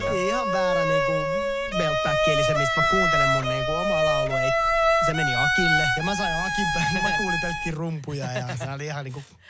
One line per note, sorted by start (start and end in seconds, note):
0.00 1.71 C#5
1.71 2.55 D#5
2.55 3.41 E5
3.43 4.29 D#5
4.29 5.14 E5
5.14 5.99 F#5
5.99 7.71 G#5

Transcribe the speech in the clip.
Joo. Ihan väärä niin kuin beltback, eli se, mistä mä kuuntelen mun niin kuin omaa laulu, ei, se meni Akille. Ja mä sain Akin päin, mä kuulin pelkkiä rumpuja ja se oli ihan, niin kuin,